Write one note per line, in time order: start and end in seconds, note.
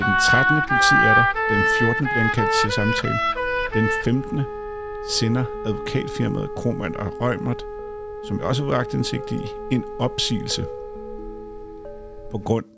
0.00 0.67 F#4
0.67 1.34 G4
1.34 2.02 A4
2.03 2.36 G#4
2.36 2.68 A4
2.68 3.02 B4
3.03 3.35 E5
3.35 3.69 B4
3.71 4.04 A4
4.04 12.47 G#4